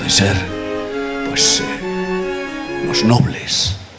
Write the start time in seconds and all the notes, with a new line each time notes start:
0.00 A#3 C#4 A#4 G5
0.43 C4 D#4 D#5
0.49 G#4
0.89 C#4 F5
1.36 A3 A4 F#5
1.56 G#3 B4
1.78 F#3 F#4 C#5 A5
2.22 C#4 G#5
2.46 D#4
2.67 C#3 F4
2.89 B4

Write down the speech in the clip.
de ser, pues, eh, los nobles